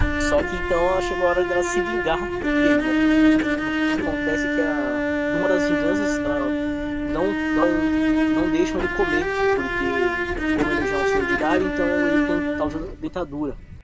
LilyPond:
\new Staff \with { instrumentName = "cello" } { \time 4/4 \tempo 4 = 150 d'4 f'2.~ | f'2 d'4 dis'4~ | dis'8 d'8 dis'4 d'2~ | d'1~ |
d'2 dis'2~ | dis'2 f'4 g'4 | f'2 dis'8 f'8 g'4 | f'8 dis'8 d'2. | }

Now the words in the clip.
Só que então chegou a hora dela se vingar dele, né? O que acontece é que a de uma das vinganças, ela não não não deixam ele comer, porque como ele já é um senhor de idade, então ele tem tá usando dentadura.